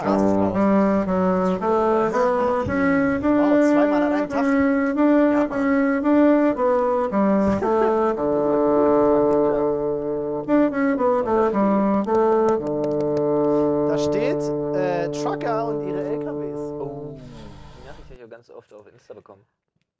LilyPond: \new Staff \with { instrumentName = "bassoon" } { \time 4/4 \tempo 4 = 112 g,4 g4 fis4 a4 | b4 cis'4 d'2 | cis'4~ cis'16 d'4 cis'4 d'8.~ | d'16 b4 g4 a4 d8.~ |
d2.~ d8 d'8 | cis'8 b8 a8 g4 a4 d8~ | d1~ | d1 | }